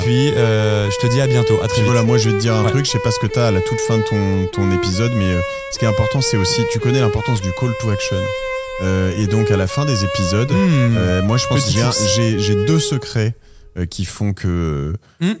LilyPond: \new Staff \with { instrumentName = "violin" } { \time 4/4 \tempo 4 = 146 a'2 b'4 a'4 | b'4 a'8 g'8 fis'4 b'4 | a'2. f'4 | cis''2 c''4 ais'4~ |
ais'8 gis'4 ais'8 c''2~ | c''2~ c''8 gis'4 cis''8~ | cis''4. b'8 cis''8 dis''4 cis''8~ | cis''8 c''16 ais'16 c''4 gis'2 | }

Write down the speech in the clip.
puis euh, je te dis à bientôt, à très Puis vite. voilà, moi je vais te dire un Ouais. truc, je sais pas ce que tu as à la toute fin de ton, ton épisode, mais ce qui est important, c'est aussi, tu connais l'importance du call to action. Euh, et donc à la fin des épisodes, Hmm. euh, moi je pense que j'ai deux secrets euh, qui font que Hmm.